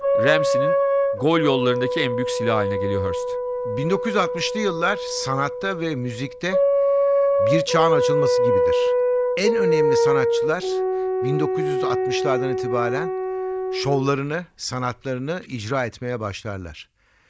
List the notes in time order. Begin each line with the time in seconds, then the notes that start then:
0.00 C#5
1.17 B4
6.49 C#5
7.67 B4
9.43 A#4
10.59 F#4